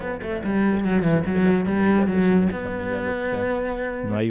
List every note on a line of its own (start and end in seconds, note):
0.00 0.20 B3
0.22 0.43 A3
0.44 0.84 G3
0.84 1.02 F#3
1.02 1.23 E3
1.25 1.65 F#3
1.65 2.06 G3
2.06 2.48 F#3
2.52 4.18 B3